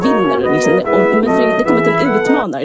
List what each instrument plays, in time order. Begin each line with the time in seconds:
0.00 tuba A#3, trombone D#4, horn F#4, trumpet C#5
0.24 trombone C#4
0.41 trombone B3, tuba B3, trumpet D#5
0.60 trombone A#3
0.82 tuba G#3, trombone B3, horn E4, trumpet E5
1.22 tuba F#3, trombone A3, horn F#4, trumpet D#5
1.63 tuba E3, trombone B3, horn G#4, trumpet E5
1.84 trombone E4
2.04 tuba B3, horn A4, trumpet F#5
2.26 trombone D#4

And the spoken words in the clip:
vinner. Liksom. Och, men mm. det kommer en utmanare,